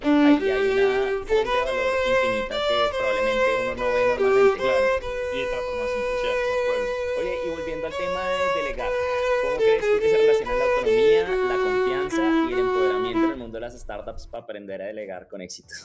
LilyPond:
\new Staff \with { instrumentName = "violin" } { \time 4/4 \tempo 4 = 144 d'4 g'2 a'8 b'8 | c''2 d''4 c''4~ | c''4 b'4 g'4 c''4 | b'1~ |
b'2. cis''4~ | cis''4 b'2 a'8 gis'8 | a'4 b'4 a'4 fis'4~ | fis'4 e'4 fis'4. e'8 | }